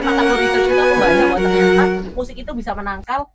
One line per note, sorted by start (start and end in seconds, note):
0.00 0.69 A#3
0.00 0.34 C#4
0.00 0.66 A#4
0.00 0.69 F#5
0.34 1.01 F#4
0.66 1.03 B3
0.66 1.34 B4
0.66 1.36 G#5
1.03 1.36 C#4
1.03 1.36 F4
1.35 2.04 F#3
1.35 2.03 F#4
1.35 2.03 A#4
1.35 2.04 F#5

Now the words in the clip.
pas aku research itu aku baca Hmm. bahwa ternyata musik itu bisa menangkal